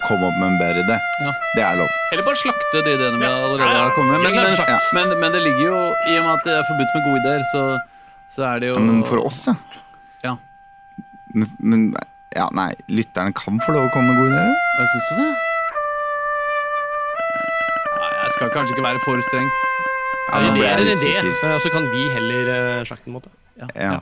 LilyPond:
\new Staff \with { instrumentName = "trumpet" } { \time 4/4 \tempo 4 = 84 f''2 e''4 d''4~ | d''4 c''4 e''4 d''4 | e''4 f''2 g''4~ | g''1~ |
g''2. e''4 | f''4 e''4 d''2 | e''4 d''4 c''2~ | c''4 b'2. | }